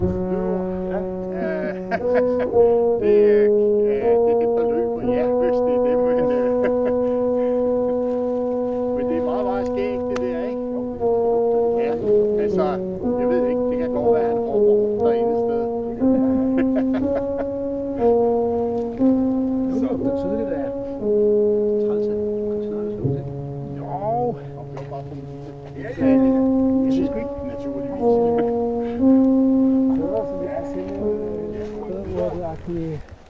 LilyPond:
\new Staff \with { instrumentName = "tuba" } { \time 4/4 \tempo 4 = 60 fis2 b8 ais8 gis4 | ais4 b2.~ | b2. ais4 | gis8 fis8 b4 ais8 gis8 ais4 |
c'4 cis'4 ais4 c'4 | cis'4 gis2 cis4~ | cis2 c'4 cis'4 | ais4 c'4 cis'4 gis4 | }